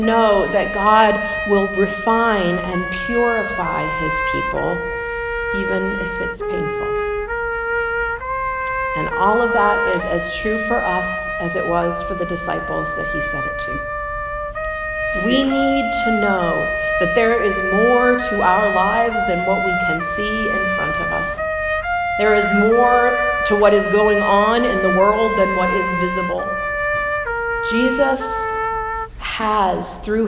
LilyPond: \new Staff \with { instrumentName = "trumpet" } { \time 4/4 \tempo 4 = 66 dis''2. cis''4 | c''4 ais'2 gis'4 | ais'4 c''4 ais'4 dis''4~ | dis''4 d''2. |
dis''4 f''4 dis''4 d''4 | dis''4 f''4 d''4. dis''8 | f''4 d''4 dis''4 d''8 c''8~ | c''4 d''4 ais'4 a'4 | }